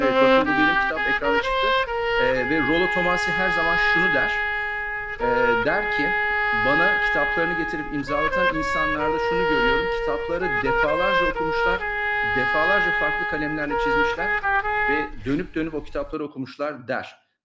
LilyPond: \new Staff \with { instrumentName = "oboe" } { \time 4/4 \tempo 4 = 127 c'4 g'4 gis'8 ais'8 c''4 | ais'4 gis'2.~ | gis'2. ais'4 | gis'1~ |
gis'4 cis''8 c''8 cis''4 ais'4~ | ais'2 gis'8 ais'8 c''4 | ais'4 gis'2.~ | gis'4 ais'4 gis'8 g'8 gis'4 | }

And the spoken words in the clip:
Evet bakın bu benim kitap ekranda çıktı. E, ve Rollo Tomasi her zaman şunu der. E, der ki bana kitaplarını getirip imzalatan insanlarda şunu görüyorum. Kitapları defalarca okumuşlar, defalarca farklı kalemlerle çizmişler ve dönüp dönüp o kitapları okumuşlar der.